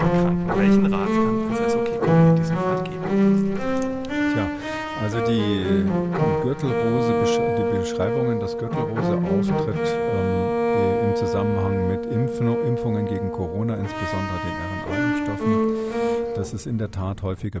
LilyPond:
\new Staff \with { instrumentName = "double bass" } { \time 4/4 \tempo 4 = 117 f4 g4 a4 ais4 | e4 fis4 g4 c'4 | d'4 dis'4 ais8 gis8 g8 f8 | dis4 ais2.~ |
ais4 dis8 f8 g8 dis8 ais4~ | ais1~ | ais2. dis'4~ | dis'4 d'4 a4 ais4 | }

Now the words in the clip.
erkranken. Welchen Rat kann Professor Kekulé in diesem Fall geben? Tja, also die Gürtelrose, die Beschreibungen, dass Gürtelrose auftritt ähm, im Zusammenhang mit Impfungen gegen Corona, insbesondere den RNA-Impfstoffen, das ist in der Tat häufiger